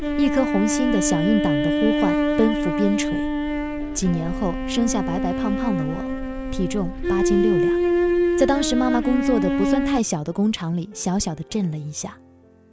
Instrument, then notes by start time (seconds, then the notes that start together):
viola
0.00 D4
4.03 C4
7.03 F4
8.52 D#4
9.02 C#4